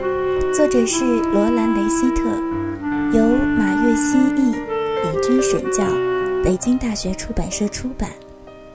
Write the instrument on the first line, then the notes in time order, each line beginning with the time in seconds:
clarinet
0.00 F#4
0.89 E4
2.79 D4
4.66 A4
5.12 G4
5.61 F#4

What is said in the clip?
作者是罗兰·雷希特，由马月希译，李军审教，北京大学出版社出版。